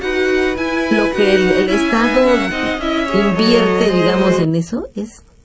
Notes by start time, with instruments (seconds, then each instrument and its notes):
0.00 cello D#4, viola F#4, violin B4 F#5
0.56 cello E4, viola E4, violin G#5
1.12 cello D#4, viola F#4, violin F#5
1.66 cello C#4, viola E4, violin E5 G#5
1.95 cello B3, viola D#4
2.22 cello A#3, viola C#4, violin F#5
2.50 cello C4, viola D#4, violin D#5
2.77 cello C#4, viola E4, violin E5
3.05 viola G#4, violin C#5
3.32 cello F#3, viola A4, violin D#5
3.87 cello G#3, viola G#4, violin C5
4.19 viola F#4